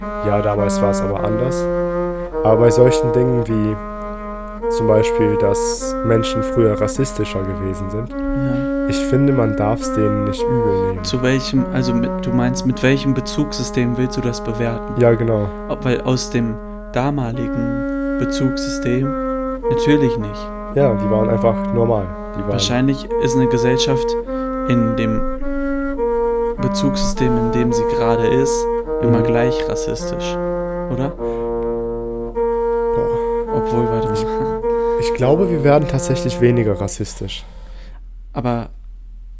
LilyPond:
\new Staff \with { instrumentName = "bassoon" } { \time 4/4 \tempo 4 = 52 gis8 g8 f4 dis4 gis4 | ais4 c'4 gis4 cis'4~ | cis'8 c'8 ais8 gis8 fis4 gis4~ | gis2. cis'4~ |
cis'8 c'8 ais8 gis8 g4 gis4 | ais4 c'4 cis'8 ais8 g8 a8 | ais4 dis4 f4 ais,4 | ais4 a4 ais8 ais,8 f4 | }